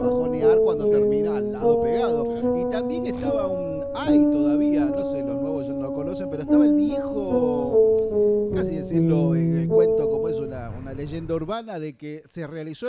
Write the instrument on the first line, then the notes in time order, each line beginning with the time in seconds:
tuba
0.00 B3
0.40 A3
0.79 G#3
1.61 A#3
2.41 B3
3.24 C#4
4.05 D4
4.85 C#4
6.48 D4
6.88 C#4
7.30 B3
7.70 A3
8.10 G#3
8.51 F#3
8.90 E3
9.69 A3